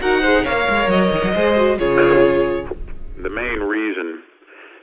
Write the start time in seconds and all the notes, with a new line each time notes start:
0.00 D#4 F#4 A#4 F#5
0.21 G#4 C5
0.43 A#3 A#4 C#5 F5
0.68 G#3
0.87 F#3 D#5
1.11 D#3
1.23 F#3
1.34 G#3 G#4 C5
1.55 F#4
1.78 C#3 F4 G#4 C#5